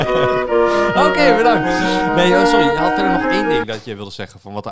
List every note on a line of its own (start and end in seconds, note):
0.00 0.48 B3
0.00 0.47 F#4
0.00 0.45 D#5
0.00 0.22 D#5
0.22 0.45 B4
0.46 0.68 A#3
0.46 0.92 F4
0.46 1.60 A#4
0.46 0.91 D5
0.68 0.91 G#3
0.91 1.16 F#3
0.91 1.14 F#4
0.91 1.14 D#5
1.14 1.39 F3
1.14 1.36 D4
1.14 1.38 F5
1.38 1.61 D#3
1.38 2.28 D#4
1.38 2.29 F#5
1.61 1.79 F3
1.61 1.84 G#4
1.79 2.02 F#3
1.79 3.19 A#4
2.06 2.27 G#3
2.27 2.73 A#3
2.27 2.74 D4
2.27 2.74 F5
2.75 3.64 D#4
2.75 2.97 D#4
2.75 3.20 F#5
2.97 3.20 C#4
3.19 3.44 C4
3.19 3.41 G#4
3.19 3.64 G#5
3.41 3.64 A#3
3.41 3.64 A#4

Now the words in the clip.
Oké, bedankt. Nee, sorry, je had verder nog één ding dat je wilde zeggen van wat er